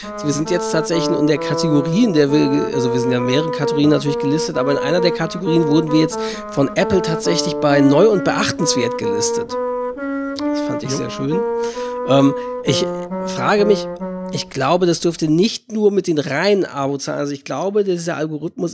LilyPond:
\new Staff \with { instrumentName = "bassoon" } { \time 4/4 \tempo 4 = 133 gis4 a4 d4 e4~ | e4 a4 ais4 b4 | ais8 gis8 ais4 b4 ais8 gis8 | ais4 b8 a8 gis4 a4 |
d4 d'4 cis'4 b4 | ais4 b4 cis'4 d'4 | gis4 ais4 b2 | f4 fis4 f4 fis4 | }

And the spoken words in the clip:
Wir sind jetzt tatsächlich in der Kategorie, in der wir, also wir sind ja in mehreren Kategorien natürlich gelistet, aber in einer der Kategorien wurden wir jetzt von Apple tatsächlich bei neu und beachtenswert gelistet. Das fand ich Jo. sehr schön. Ähm, ich frage mich, ich glaube, das dürfte nicht nur mit den reinen Abozahlen, also ich glaube, dieser Algorithmus